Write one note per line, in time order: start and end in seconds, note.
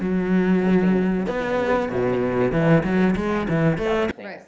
0.00 1.26 F#3
1.26 1.89 B3
1.89 2.51 B2
2.51 2.83 E3
2.83 3.15 F#3
3.15 3.47 G#3
3.49 3.78 E3
3.78 4.09 A3